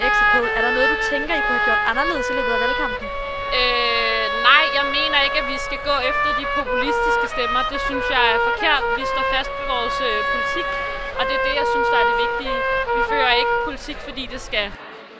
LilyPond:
\new Staff \with { instrumentName = "oboe" } { \time 4/4 \tempo 4 = 140 gis'4 a'2 gis'4~ | gis'8 cis''8 b'2 cis''4~ | cis''1~ | cis''2 d''4 cis''8 b'8 |
ais'4 dis''4 cis''8 b'8 ais'4 | gis'8 ais'8 c''4 cis''2~ | cis''2 c''4 ais'4~ | ais'4 c''4 ais'8 a'8 ais'4 | }